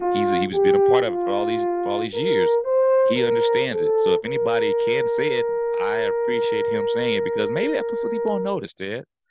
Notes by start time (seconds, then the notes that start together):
0.00 F4
0.52 G4
1.04 F4
2.12 A#4
2.64 C5
3.15 A#4
3.70 A4
4.24 A#4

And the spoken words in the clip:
He's he was been a part of it for all these for all these years. He understands it. So if anybody can say it, I appreciate him saying it because maybe that puts some people on notice, Ted.